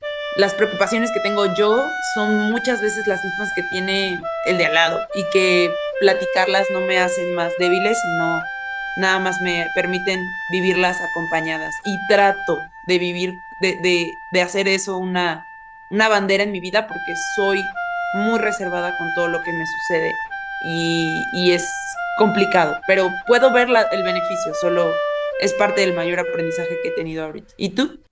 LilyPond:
\new Staff \with { instrumentName = "clarinet" } { \time 4/4 \tempo 4 = 71 d''4 e''4 fis''4 g''4~ | g''4 e''4 d''4 c''4~ | c''4 f''4 g''2 | a''2 g''4 a''4~ |
a''1 | g''4 f''4 g''4 a''4 | g''2 f''4 g''8 f''8 | e''4 d''4 c''4 b'4 | }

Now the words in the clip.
las preocupaciones que tengo yo son muchas veces las mismas que tiene el de al lado y que platicarlas no me hacen más débiles, sino nada más me permiten vivirlas acompañadas y trato de vivir, de, de, de hacer eso una, una bandera en mi vida porque soy muy reservada con todo lo que me sucede y, y es complicado, pero puedo ver la, el beneficio, solo es parte del mayor aprendizaje que he tenido ahorita. ¿Y tú?